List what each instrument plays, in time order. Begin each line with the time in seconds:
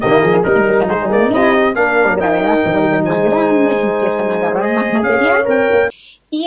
0.00 tuba D#3, trombone A#3, horn G4, trumpet D#5
0.22 tuba F3, horn G#4
0.43 tuba G3, trombone D#4, horn A#4, trumpet A#4
0.85 tuba G#3, horn G#4, trumpet C5
1.09 tuba A#3, trumpet D5
1.32 tuba C4, horn G4, trumpet D#5
1.75 tuba A#3, trombone D4, horn A#4, trumpet F5
2.19 trombone D#4, tuba D#4, trumpet G5
2.66 tuba D#3
3.04 tuba G#3, horn C5, trumpet G#5
4.59 trombone G#4, trumpet D#5
5.02 tuba C#4, horn C#5, trumpet F5
5.44 tuba C4, trombone A#4, trumpet G5
5.71 tuba A#3